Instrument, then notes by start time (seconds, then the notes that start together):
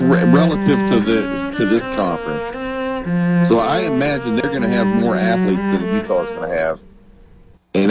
cello
0.00 F3
0.52 G3
1.03 C#4
1.53 D4
1.79 C4
2.04 A#3
2.53 C4
3.04 F3
3.54 A3
4.07 A#3
4.57 G3
5.05 F#3
5.55 G3
5.80 A3
6.04 A#3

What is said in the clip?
re- relative to the to this conference. So I imagine they're going to have more athletes than Utah is going to have, and